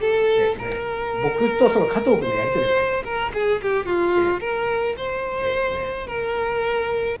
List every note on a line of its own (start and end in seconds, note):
0.00 0.55 A4
0.58 2.20 A#4
2.20 3.03 C5
3.04 3.32 A#4
3.33 3.61 G#4
3.62 3.85 G4
3.85 4.40 F4
4.40 4.95 A#4
4.97 6.07 C5
6.07 7.16 A#4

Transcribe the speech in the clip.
えっ、とね僕とその加藤君のやり取りが書いてあるんですよ。でえっ、とね